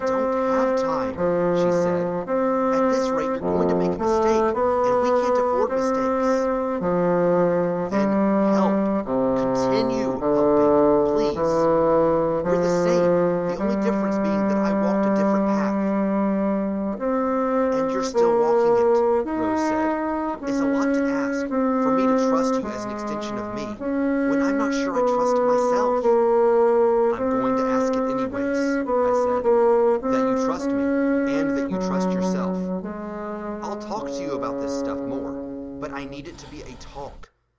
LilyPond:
\new Staff \with { instrumentName = "bassoon" } { \time 4/4 \tempo 4 = 53 c'4 f4 c'4 f,8 a8 | b4 c'4 f4 g4 | c4 d4 e4 f4 | g2. c'4 |
ais4 dis'4 cis'4 c'4 | gis4 cis'4 b4 ais4 | c'4 cis'8 b8 ais8 c'8 cis'4 | fis4 gis4 cis2 | }